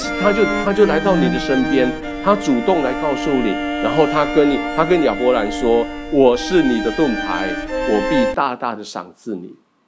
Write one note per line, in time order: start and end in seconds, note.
0.00 0.33 A#3
0.00 0.68 D4
0.00 7.67 A#4
0.00 0.68 F5
0.33 0.66 G#3
0.68 1.02 G3
0.68 2.01 D#4
0.68 2.02 G5
1.02 1.35 F3
1.36 2.03 D#3
2.01 6.36 A#3
2.01 6.34 D4
2.01 6.33 F5
6.33 7.01 D#4
6.33 8.34 D#4
6.33 7.66 G5
7.01 7.68 D4
7.67 8.34 C4
7.67 8.34 C5
7.67 8.34 A5